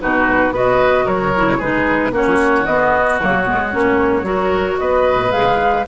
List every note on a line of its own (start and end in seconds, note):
0.00 0.51 B2
0.00 0.53 D#4
0.00 0.54 F#4
0.00 0.53 B4
0.51 1.04 B3
0.51 1.33 F#4
0.51 1.05 B4
0.51 1.07 D#5
1.05 1.59 F#3
1.05 1.57 A#4
1.05 1.60 C#5
1.36 1.62 E4
1.57 2.11 G#3
1.57 2.13 D#4
1.57 2.10 G#4
1.57 2.13 B4
2.11 2.64 A#3
2.11 2.66 C#4
2.11 4.26 F#4
2.11 2.65 C#5
2.65 3.20 B3
2.65 3.18 D#5
3.21 3.47 F#3
3.21 3.42 A#3
3.21 4.79 C#5
3.42 3.73 G#3
3.42 3.69 B3
3.72 4.22 A#3
3.72 4.23 C#4
4.22 4.76 F#3
4.22 5.29 F#4
4.22 4.79 A#4
4.79 5.33 B3
4.79 5.86 B4
4.79 5.31 D#5
5.30 5.86 G#3
5.30 5.83 G#4
5.30 5.84 F5